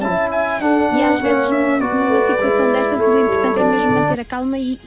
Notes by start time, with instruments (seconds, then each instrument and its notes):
0.00 tuba C#4, trombone E4, horn E5, trumpet A5
0.31 trumpet G#5
0.59 tuba D4, trombone D4, horn A4, trumpet F#5
0.92 horn B4
1.20 tuba A#3, trombone C#4, horn C#5
1.51 trumpet E5
1.79 tuba B3, trombone F#4, horn B4, trumpet D5
2.08 tuba A3
2.39 tuba G#3, trombone E4
2.97 tuba A3, horn A4, trumpet C#5
3.27 tuba G3
3.56 tuba F#3, trombone D4, trumpet D5
3.89 tuba D3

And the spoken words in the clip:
aquilo. E às vezes, num- numa situação destas, o importante é mesmo manter a calma e